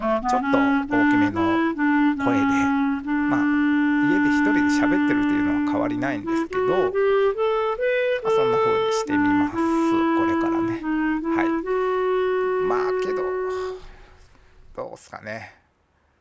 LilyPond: \new Staff \with { instrumentName = "clarinet" } { \time 4/4 \tempo 4 = 139 a8 b8 cis'4 d'4 e'4 | d'4 cis'2 d'4~ | d'1~ | d'2~ d'8 e'8 fis'4 |
g'4 a'4 b'4 a'4~ | a'4 d'4 e'2~ | e'4 dis'4 e'4 fis'4~ | fis'1 | }